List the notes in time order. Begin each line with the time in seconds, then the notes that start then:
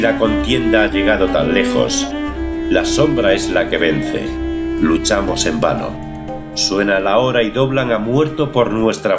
0.01 C#4
0.23 D4
0.49 E4
0.91 D4
1.19 C#4
1.38 B3
1.87 C#4
2.10 D4
2.35 E4
3.72 D#4
4.21 E4
5.60 D#4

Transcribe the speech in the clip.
la contienda ha llegado tan lejos, la sombra es la que vence. Luchamos en vano. Suena la hora y doblan a muerto por nuestra